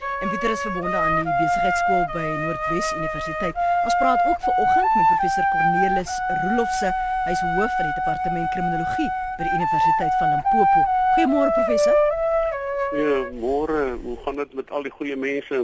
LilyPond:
\new Staff \with { instrumentName = "flute" } { \time 4/4 \tempo 4 = 144 cis''2 dis''4 f''4~ | f''4 dis''2.~ | dis''8 f''2 fis''4 a''8~ | a''8 g''2 fis''4.~ |
fis''1~ | fis''2~ fis''8 g''8 a''4 | fis''4 g''4 fis''4 e''4 | d''4 e''4 cis''2 | }